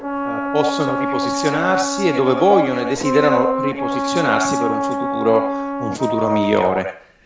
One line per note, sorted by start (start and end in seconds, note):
0.00 3.00 C#4
3.01 3.75 C4
3.75 5.98 C#4
5.98 6.73 D#4